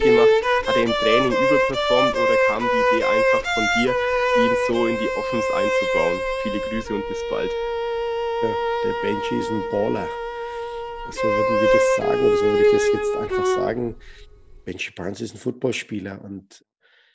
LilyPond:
\new Staff \with { instrumentName = "violin" } { \time 4/4 \tempo 4 = 140 a'4 b'8 c''8 d''4 c''4 | d''4 c''4 b'4 c''4 | f''4 b'2 c''4~ | c''1 |
ais'1~ | ais'1~ | ais'2 c''2 | gis'2. fis'4 | }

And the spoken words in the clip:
gemacht. Hat er im Training überperformt oder kam die Idee einfach von dir, ihn so in die Offense einzubauen? Viele Grüße und bis bald. Tja, der Banshee ist ein Baller so würden wir das sagen oder so würde ich das jetzt einfach sagen. Benji Barnes ist ein Footballspieler und